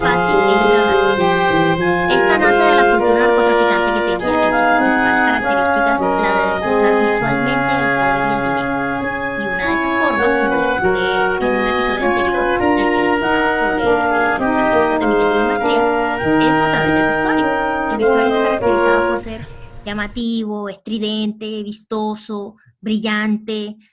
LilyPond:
<<
  \new Staff \with { instrumentName = "clarinet" } { \time 4/4 \tempo 4 = 100 f''2 g''4 gis''4 | f''4 d''2 dis''8 f''8 | fis''4 f''4 dis''2 | f''2. gis''4~ |
gis''4 fis''2 gis''4~ | gis''4 ais''4 fis''4 f''4 | dis''4 f''2 g''4~ | g''2 f''8 dis''8 cis''4 | }
  \new Staff \with { instrumentName = "oboe" } { \time 4/4 c''2.~ c''8 ais'8 | c''4 ais'2 gis'4~ | gis'2 ais'4 gis'4~ | gis'1 |
cis''4. b'8 ais'4 dis''4 | cis''8 b'8 ais'2~ ais'8 gis'8 | g'4 c''4 ais'2~ | ais'2 c''4 ais'4 | }
  \new Staff \with { instrumentName = "saxophone" } { \time 4/4 gis'2 g'4 f'4~ | f'2. dis'4~ | dis'4 cis'2 c'4 | cis'1 |
e'4 cis'4 fis'2 | f'2 dis'4 d'4 | dis'2 d'4 dis'4~ | dis'2 c'4 f'4 | }
  \new Staff \with { instrumentName = "tuba" } { \time 4/4 f8 g8 gis8 g8 f8 e8 f8 g8 | gis4 ais2 b4 | c'4 cis'4 fis4 gis4 | cis2. cis'4~ |
cis'4 ais4 fis4 b4 | cis'4 d'4 dis'4 ais4 | c'8 ais8 gis4 ais4 dis4 | dis'4 cis'4 a4 ais4 | }
>>